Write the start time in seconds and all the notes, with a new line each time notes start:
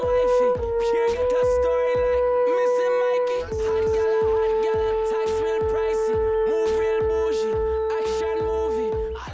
0.00 B4
0.58 A#4
1.15 B4
3.48 A4